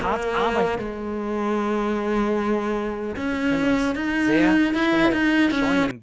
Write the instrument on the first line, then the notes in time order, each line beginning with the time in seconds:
cello
0.00 A#3
0.78 G#3
3.16 C#4
3.95 D#4
4.74 E4
5.12 D#4
5.50 C#4